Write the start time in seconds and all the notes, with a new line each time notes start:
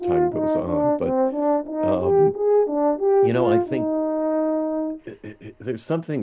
0.00 F4
0.31 D#4
0.66 D4
0.99 C4
1.31 D4
1.65 D#4
1.99 G4
2.34 G#4
2.66 D4
2.98 G4
3.33 F4
3.66 D#4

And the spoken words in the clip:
time goes on. But um, you know, I think it, it, there's something